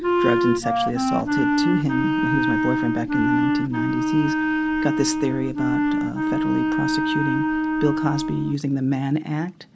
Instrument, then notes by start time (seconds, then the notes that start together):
clarinet
0.00 F4
0.60 A#3
0.92 C4
1.24 D4
1.85 D#4
3.06 D4
3.70 D#4
5.52 D4
6.12 D#4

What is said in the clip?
drugged and sexually assaulted to him when he was my boyfriend back in the 1990s. He's got this theory about uh, federally prosecuting Bill Cosby using the Mann Act.